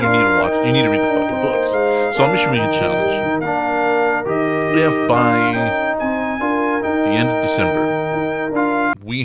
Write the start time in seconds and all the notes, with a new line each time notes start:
0.00 D4 F4 A#4 F5
0.43 D#4 G5
1.07 D4
1.29 C4 C5
1.50 A#3
1.71 G#3 F5
2.14 A#3 D4 A#4
2.54 D#3 D#4 G5
2.79 F3
2.98 G3
3.21 D#3
3.40 A#3 D4 F5
4.24 D#3 G4 D#5
4.68 D#4
5.12 D4 F4 F5
5.52 C#4 D#4 G5
5.98 C4 C5 G#5
6.39 D4 F4 A#4
6.81 D#4 G5
7.68 D#3
8.12 D#4
8.51 D4 F4 F5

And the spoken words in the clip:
you need to watch, you need to read the fucking books. So I'm issuing a challenge. If by the end of December we